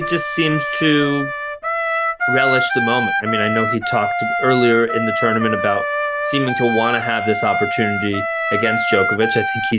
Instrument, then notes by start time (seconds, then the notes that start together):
trumpet
0.00 D5
1.62 E5
2.19 F5
2.69 G5
3.24 E5
3.81 F5
4.88 E5
5.39 D5
6.47 G5
7.01 F5
8.12 E5
8.63 F5
9.19 G5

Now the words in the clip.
just seems to relish the moment. I mean, I know he talked earlier in the tournament about seeming to want to have this opportunity against Djokovic. I think he